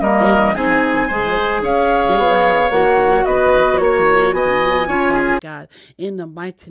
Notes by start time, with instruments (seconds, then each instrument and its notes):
0.00 bassoon G3, clarinet A#3, oboe A#4, flute D#5
0.54 bassoon C4, clarinet D#4, oboe G#4, flute G#5
1.07 bassoon G#3, clarinet G#4, oboe C5
1.61 bassoon C#4, oboe C#5, flute F5
2.17 bassoon B3
2.70 bassoon A#3, clarinet F#4, flute F#5
3.24 bassoon B3, oboe B4, flute D#5
3.77 bassoon A#3, flute C#5, oboe C#5
4.32 bassoon B3, oboe D#5, flute G#5
4.87 bassoon C#4, clarinet F4, oboe C#5
5.13 oboe G#4